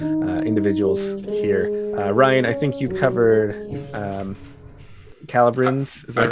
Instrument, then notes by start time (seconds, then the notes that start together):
tuba
0.00 D#4
0.82 G3
1.26 G#3
2.45 C#4
2.87 F#3
3.29 G#3
3.71 C#3